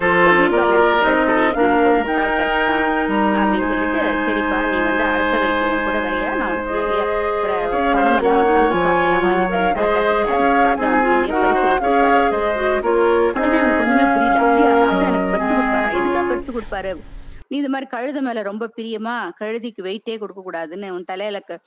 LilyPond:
<<
  \new Staff \with { instrumentName = "flute" } { \time 4/4 \tempo 4 = 117 c''4 d''4 dis''4 f''4 | g''2 ais''4 gis''4~ | gis''1~ | gis''4 dis''2 f''4 |
fis''4 gis''4 fis''8 f''8 dis''4 | f''4 gis''4 fis''4 f''4 | dis''4 cis''4 dis''4 f''4~ | f''4 dis''2 cis''4 | }
  \new Staff \with { instrumentName = "oboe" } { \time 4/4 a'4 ais'4. a'8 ais'4~ | ais'2. c''4~ | c''1~ | c''2. cis''8 c''8 |
cis''2. c''4 | cis''4 gis'4 ais'8 c''8 cis''4 | c''4 ais'4 gis'2 | ais'2 gis'2 | }
  \new Staff \with { instrumentName = "clarinet" } { \time 4/4 f'2 dis'4 d'4 | dis'1~ | dis'1~ | dis'4 gis'2. |
cis'8 dis'8 f'4. ais'8 gis'4~ | gis'4 dis'8 f'8 fis'4 gis'4~ | gis'8 fis'8 f'4 dis'4 cis'4~ | cis'2 c'4 f'4 | }
  \new Staff \with { instrumentName = "bassoon" } { \time 4/4 f4 ais4 c'4 ais4 | dis'2 g4 gis4~ | gis1~ | gis2. cis'4 |
ais4 f4 fis4 gis4 | cis'4 c'4 dis'4 cis'4 | gis4 ais4 c'4 cis'4 | ais4 fis4 gis4 cis4 | }
>>